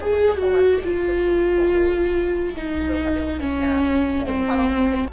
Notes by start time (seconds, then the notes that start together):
0.00 G#4
0.37 F#4
0.83 F4
2.56 D#4
3.40 C#4
4.25 C4